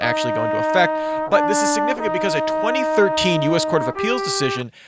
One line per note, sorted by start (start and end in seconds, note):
0.01 1.31 D#4
1.31 1.97 D4
1.98 3.95 D#4
3.95 4.61 G4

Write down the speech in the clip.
actually go into effect. But this is significant because a 2013 U.S. Court of Appeals decision